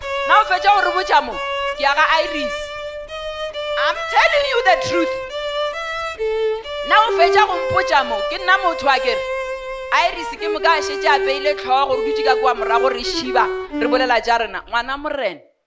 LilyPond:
\new Staff \with { instrumentName = "violin" } { \time 4/4 \tempo 4 = 136 cis''4 d''2 cis''4 | d''2. dis''4 | d''4 e''4 c''2 | d''4 e''4 a'4 d''4 |
g'4 c''4 d''4 c''4~ | c''2. ais'8 gis'8 | g'2. a'4~ | a'8 g'4 fis'16 e'16 fis'4 d'4 | }